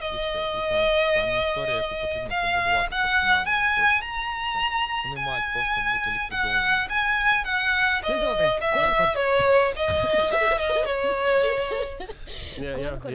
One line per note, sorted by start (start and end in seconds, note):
0.00 2.29 D#5
2.30 2.87 F5
2.91 3.45 F#5
3.45 4.01 G#5
4.01 5.15 A#5
5.15 6.30 G#5
6.30 6.88 F#5
6.89 7.44 G#5
7.44 8.01 F#5
8.03 8.60 D#5
8.61 9.15 E5
9.15 9.72 C#5
9.76 10.31 D#5
10.31 10.58 E5
10.58 10.85 D#5
10.85 11.99 C#5